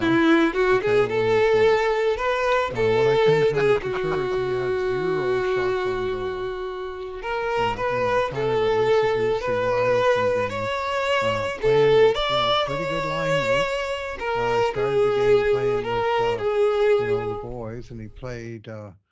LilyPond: \new Staff \with { instrumentName = "violin" } { \time 4/4 \tempo 4 = 110 e'4 fis'8 gis'8 a'2 | b'4 a'4. gis'8 fis'4~ | fis'1~ | fis'4~ fis'16 ais'4 b'4 a'8.~ |
a'4~ a'16 b'2 cis''8.~ | cis''4~ cis''16 a'4 d''4 cis''8.~ | cis''2 ais'4 gis'4~ | gis'4 ais'4 gis'2 | }